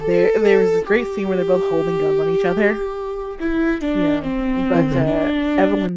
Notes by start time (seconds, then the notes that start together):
0.00 A4
0.85 G4
3.39 E4
3.81 D4
4.22 C4
5.05 D4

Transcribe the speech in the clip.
there, there was this great scene where they're both holding guns on each other, you know. But mm-hmm. uh, Evelyn